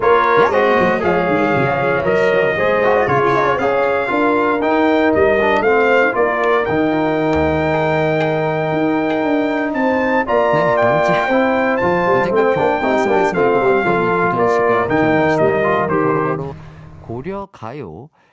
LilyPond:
<<
  \new Staff \with { instrumentName = "trumpet" } { \time 4/4 \tempo 4 = 117 cis''4 dis''4 f''2 | dis''2 cis''4 f''4~ | f''4 g''4 dis''4 f''4 | d''4 g''2.~ |
g''2. a''4 | ais''4 g''2 a''4 | g''2 f''2 | d''4 g''4 dis''4 c''4 | }
  \new Staff \with { instrumentName = "horn" } { \time 4/4 ais'4 c''4 cis''2~ | cis''4 c''4 gis'4 cis''4 | ais'2. c''4 | ais'1~ |
ais'2. c''4 | d''2 c''2~ | c''4 g'4 f'8 g'8 a'4 | ais'1 | }
  \new Staff \with { instrumentName = "trombone" } { \time 4/4 f'4 fis'4 gis'2 | ais'4 gis'8 fis'8 f'4 gis'4 | f'4 dis'4. d'8 c'4 | f'4 dis'2.~ |
dis'1 | f'2 e'4 f'4 | c'8 d'8 dis'8 d'8 c'4 f'4~ | f'4 dis'4. f'8 g'4 | }
  \new Staff \with { instrumentName = "tuba" } { \time 4/4 ais4 gis8 fis8 f8 dis8 cis4 | fis4 gis4 cis4 cis'4 | d'4 dis'4 g4 a4 | ais4 dis2.~ |
dis4 dis'4 d'4 c'4 | ais2 c'4 f8 g8 | a8 ais8 c'8 ais8 a8 g8 f4 | ais4 dis4 g4 dis4 | }
>>